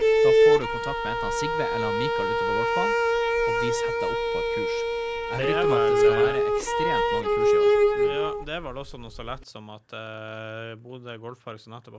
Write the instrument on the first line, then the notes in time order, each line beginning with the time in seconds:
violin
0.00 A4
0.61 A#4
5.41 G#4
6.65 A#4
7.23 G#4